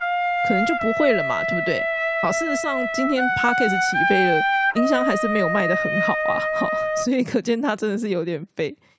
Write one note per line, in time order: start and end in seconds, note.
0.00 0.79 F5
0.79 3.16 E5
3.16 3.94 F#5
3.94 4.73 G5
4.75 7.08 D#5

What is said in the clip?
可能就不会了嘛，对不对？好，事实上今天 Parkes 起飞了，音箱还是没有卖的很好啊。好， 所以可见它真的是有点废。